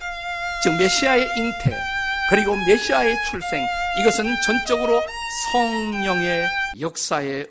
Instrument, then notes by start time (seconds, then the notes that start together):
violin
0.00 F5
1.70 G5
2.52 G#5
3.40 F5
4.23 G5
4.65 D#5
5.07 A#5
5.92 G5